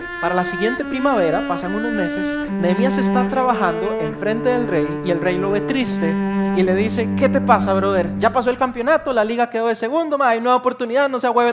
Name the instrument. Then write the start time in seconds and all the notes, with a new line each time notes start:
cello
0.00 F4
0.80 C#4
1.64 D4
2.47 G3
3.30 A3
4.13 D3
5.79 G3
6.64 G2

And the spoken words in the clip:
para la siguiente primavera, pasan unos meses, Nehemías está trabajando enfrente del rey y el rey lo ve triste y le dice, ¿qué te pasa, brother? Ya pasó el campeonato, la liga quedó de segundo, hay nueva oportunidad, no se ahueve